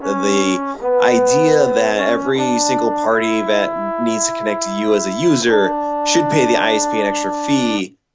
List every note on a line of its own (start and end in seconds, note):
0.00 0.78 C#4
0.81 1.96 B3
1.96 2.34 C#4
2.37 3.11 D4
3.11 5.45 E4
5.50 7.81 D4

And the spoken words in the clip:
The idea that every single party that needs to connect to you as a user should pay the ISP an extra fee,